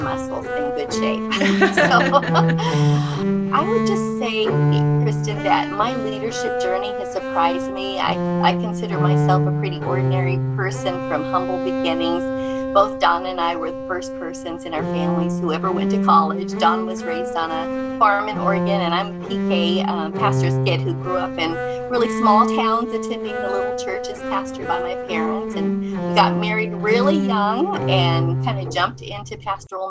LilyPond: \new Staff \with { instrumentName = "double bass" } { \time 4/4 \tempo 4 = 67 c'8 b8 a8 g8 f8 e8 d8 g8 | a4 d4 d'8 c'8 b4 | c'4 f4 d4 c4 | c'1~ |
c'8 f4 g4 a8 b8 c'8~ | c'8 f4 g4 c4 c'8 | b8 a4. b4 c'8 b8 | a8 g8 f4 g4 c4 | }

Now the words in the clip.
muscles in good shape. so I would just say, Kristen, that my leadership journey has surprised me. I, I consider myself a pretty ordinary person from humble beginnings. Both Don and I were the first persons in our families who ever went to college. Don was raised on a farm in Oregon, and I'm a PK um, pastor's kid who grew up in really small towns, attending the little churches pastored by my parents. And we got married really young and kind of jumped into pastoral